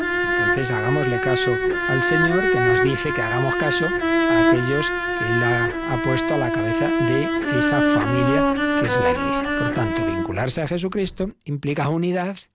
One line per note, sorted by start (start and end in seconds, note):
0.00 0.56 F4
0.56 1.70 F#4
1.72 2.29 F4
2.29 2.86 F#4
2.86 4.00 F4
4.00 4.55 E4
4.55 5.70 F4
5.71 7.42 E4
7.44 8.01 D4
8.03 8.56 C#4
8.56 8.85 D4
8.87 9.15 B3
9.15 9.44 C#4
9.44 9.73 D4
9.74 10.31 E4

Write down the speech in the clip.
Entonces hagámosle caso al Señor, que nos dice que hagamos caso a aquellos que Él ha, puesto a la cabeza de esa familia que es la Iglesia. Por tanto, vincularse a Jesucristo implica unidad,